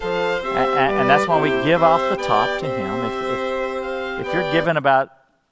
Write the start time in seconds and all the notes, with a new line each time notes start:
0.00 F3 A4 C5 F5
0.41 C4 G4 E5
0.87 G3 B4 D5
1.27 C3 E4 G4 C5
1.72 C4 G4 C5 E5
2.16 B3 D5 G5
2.59 C4 C5 E5
3.82 F5
4.22 B3 D5 G5